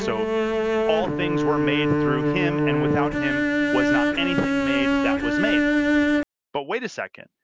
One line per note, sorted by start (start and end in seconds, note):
0.00 1.03 A3
1.06 3.12 D3
3.12 4.15 D4
4.16 5.19 C#4
5.20 6.23 D4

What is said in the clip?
So all things were made through him, and without him was not anything made that was made. But wait a second.